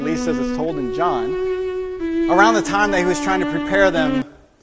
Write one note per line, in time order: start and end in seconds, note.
0.00 0.65 B3
0.69 1.99 F#4
1.99 2.64 E4
2.64 3.93 D4
3.93 4.22 C4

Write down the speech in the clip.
least as it's told in John, around the time that he was trying to prepare them